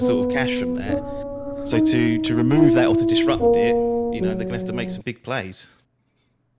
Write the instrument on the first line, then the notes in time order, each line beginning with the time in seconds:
tuba
0.00 B3
0.89 C#4
1.71 D#4
2.54 E4
3.39 A#3
4.19 F#3